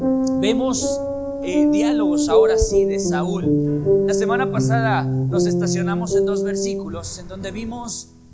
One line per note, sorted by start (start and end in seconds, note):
0.00 0.76 C4
0.80 1.52 C#4
1.52 2.28 D4
2.29 2.67 A3
2.70 3.03 G3
3.03 3.41 F3
3.42 3.80 D3
3.84 4.54 G3
4.54 5.30 C3
5.31 6.07 F3
6.09 6.85 G3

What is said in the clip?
vemos eh, diálogos ahora sí de Saúl. La semana pasada nos estacionamos en dos versículos en donde vimos